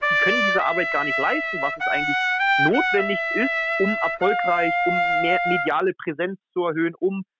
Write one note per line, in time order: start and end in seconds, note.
0.01 0.58 D5
0.58 1.78 E5
1.79 2.39 F#5
2.39 2.69 G5
2.73 2.98 F#5
2.98 4.18 E5
4.20 5.68 F5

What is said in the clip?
Die können diese Arbeit gar nicht leisten, was es eigentlich notwendig ist, um erfolgreich, um mehr mediale Präsenz zu erhöhen, um